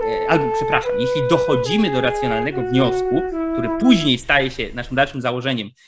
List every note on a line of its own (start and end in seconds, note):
0.00 0.82 A4
0.83 1.65 B4
1.65 2.47 G#4
2.49 3.31 F#4
3.31 4.13 E4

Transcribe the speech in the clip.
albo przepraszam, jeśli dochodzimy do racjonalnego wniosku, który później staje się naszym dalszym założeniem,